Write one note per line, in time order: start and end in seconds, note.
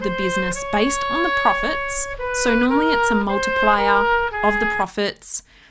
0.00 0.54 C5
0.54 2.16 C#5
2.18 2.69 B4
2.69 3.23 A#4
3.28 3.77 C5
3.77 4.31 A#4
4.31 4.85 G#4